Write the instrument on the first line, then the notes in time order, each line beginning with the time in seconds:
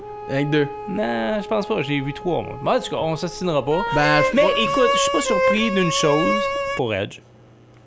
violin
0.00 G#4
3.70 A#4
4.01 C5
4.35 C#5
5.25 C5
5.58 C#5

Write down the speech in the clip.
Avec deux. Non, je pense pas. J'ai vu 3, moi. Mais en tout cas, on s'assinera pas. Ben, je Mais écoute, je suis pas surpris d'une chose pour Edge.